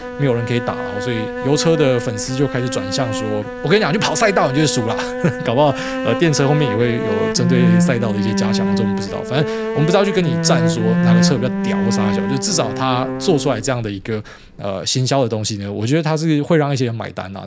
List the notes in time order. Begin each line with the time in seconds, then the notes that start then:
0.00 B3
2.28 C4
3.43 B3
5.67 C4
6.23 B3
6.81 A3
7.35 F3
7.95 G3
9.07 A3
10.20 E3
10.78 F3
11.33 G3
12.47 C3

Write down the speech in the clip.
没有人可以打了，所以油车的粉丝就开始转向说，我跟你讲，就跑赛道你就输了，搞不好呃电车后面也会有针对赛道的一些加强，这我们不知道，反正我们不知道去跟你站说哪个车比较屌或啥小，就至少他做出来这样的一个呃行销的东西呢，我觉得他是会让一些人买单啊。